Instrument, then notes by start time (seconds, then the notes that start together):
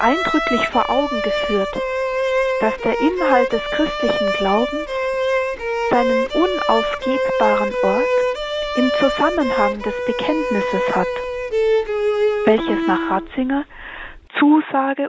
violin
0.00 E5
0.72 D5
1.73 C5
2.78 A#4
3.16 C5
3.49 D5
4.86 C5
5.59 A#4
5.93 C5
6.29 D5
7.00 C5
7.70 B4
8.34 D5
9.40 C5
9.80 B4
11.50 A4
11.86 G#4
12.58 E4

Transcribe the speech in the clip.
eindrücklich vor Augen geführt, dass der Inhalt des christlichen Glaubens seinen unaufgebbaren Ort im Zusammenhang des Bekenntnisses hat, welches nach Ratzinger Zusage